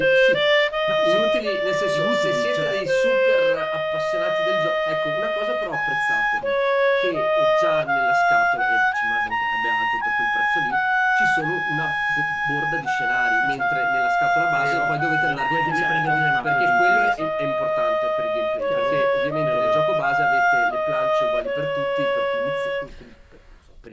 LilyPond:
\new Staff \with { instrumentName = "clarinet" } { \time 4/4 \tempo 4 = 84 c''8 d''8 dis''4 d''2 | c''4 dis''2. | gis''4 cis''4 dis''4 f''4 | fis''8 gis''8 ais''4 gis''4 fis''4 |
gis''2 fis''4 f''4~ | f''4 fis''8 ais''8 gis''8 fis''8 f''4 | dis''2 cis''4 dis''4 | f''4 dis''4 cis''2 | }